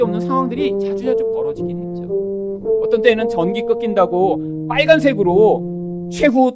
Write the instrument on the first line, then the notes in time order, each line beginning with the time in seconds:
tuba
0.01 F3
0.56 G3
1.02 A3
1.58 F3
2.08 G3
2.63 A3
3.18 A#3
4.19 D#3
5.28 F3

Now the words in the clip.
없는 상황들이 자주자주 벌어지긴 했죠. 어떤 때는 전기 끊긴다고 빨간색으로 최후